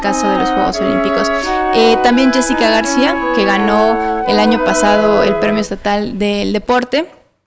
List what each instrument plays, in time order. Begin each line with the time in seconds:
0.00 bassoon C4, clarinet D#4, oboe D#5, flute G#5
0.36 flute F#5
0.71 bassoon C#4, clarinet G#4, oboe C#5, flute E5
1.41 bassoon D#4, clarinet F#4, flute F#5
1.77 oboe B4
2.11 clarinet E4, bassoon E4, flute G#5
2.49 bassoon D#4
2.81 bassoon C#4, oboe C#5
3.19 bassoon B3
3.54 bassoon A3, flute F#5
4.23 bassoon B3, clarinet D#4, oboe B4
4.59 flute E5
4.95 bassoon E3, clarinet G#4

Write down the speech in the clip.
caso de los Juegos Olímpicos. Eh, también Jessica García, que ganó el año pasado el Premio Estatal del Deporte